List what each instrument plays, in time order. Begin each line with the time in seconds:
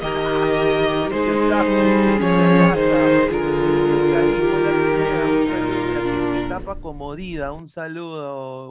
0.00 cello D#3, viola G4, violin A#4 D#5
1.10 cello G#3, viola D#4, violin G#4 C5
1.66 cello G3
2.16 cello F3, viola C#4, violin C#5
2.73 cello D#3, viola D#4, violin C5
3.29 cello D3, viola F4, violin A#4
4.36 cello D#3, violin G4
4.93 viola D#4
5.47 cello A#2, violin F4
6.02 viola D4